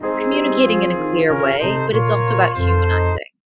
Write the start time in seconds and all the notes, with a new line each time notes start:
0.00 G#3 C4 D#4 G#4
0.31 G3
0.61 F3 F4
0.95 D#3
1.26 C#3 C#4 A#4
1.59 C3 D#4 A4 C5
1.90 A#2 F4 A#4 C#5
2.54 F2 A4 C5
2.88 D#4